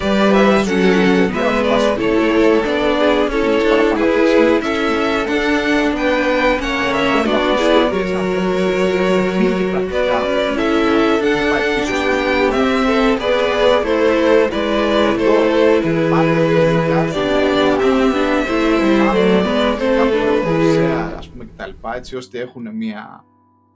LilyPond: <<
  \new Staff \with { instrumentName = "violin" } { \time 4/4 \tempo 4 = 91 d''8 e''8 fis''4 e''8 d''8 cis''4 | d''4 cis''4 b'4 e''4 | fis''4 g''4 fis''8 e''8 d''4 | cis''2. d''4 |
e''4 fis''4 g''4 e''4 | d''4 c''4 d''4 c''4 | b'2 d''4 e''4~ | e''4 d''4 c''8 b'4. | }
  \new Staff \with { instrumentName = "violin" } { \time 4/4 b'4 a'4 b'4 a'4~ | a'8 gis'8 a'4 gis'4 a'4~ | a'4 b'4 cis''4 fis'8 gis'8 | ais'2. b'4 |
a'2 g'4. a'8 | b'4 e'4 b'4 a'4 | gis'2 g'2 | c''4. b'8 a'4 gis'4 | }
  \new Staff \with { instrumentName = "viola" } { \time 4/4 g'4 cis'4 b4 e'4 | d'4 e'2. | d'2 cis'4 d'8 e'8 | fis'1 |
e'4 d'2 c'4 | gis'4 a'4 e'2~ | e'2 d'4 c'8 d'8 | e'4 a8 b8 c'8 d'8 e'4 | }
  \new Staff \with { instrumentName = "cello" } { \time 4/4 g4 fis4 gis4 a4 | b4 cis'8 d'8 e'4 cis'4 | d'4 b4 ais4 b4 | fis2. b8 cis'8~ |
cis'4 d'4 b4 c'4 | b4 a4 gis4 a4 | e2 b4 c'8 b8 | a8 g8 fis8 gis8 a4 e4 | }
>>